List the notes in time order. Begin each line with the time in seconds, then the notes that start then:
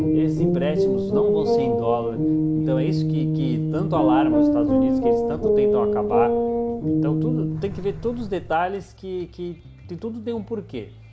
0.00 D#3
0.39 F3
0.74 G3
1.09 G#3
1.45 A#3
2.15 D#3
3.94 D#4
4.31 D4
4.68 C4
5.02 A#3
5.41 G#3
6.10 A#3
6.81 D#3